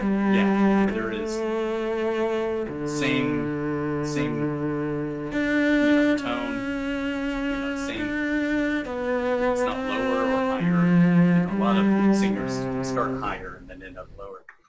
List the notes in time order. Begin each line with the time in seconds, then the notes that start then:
0.00 G3
0.90 A3
2.68 D3
5.31 D4
6.18 C#4
7.97 D4
8.85 B3
9.71 C4
10.59 F3
11.49 G3
12.34 C3